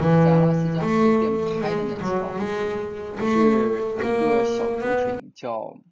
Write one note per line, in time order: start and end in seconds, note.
0.00 0.80 E3
0.80 1.60 A3
1.60 2.00 G#3
2.01 2.39 F#3
2.39 3.19 G#3
3.20 4.00 A3
4.02 4.80 A#3
4.80 5.20 B3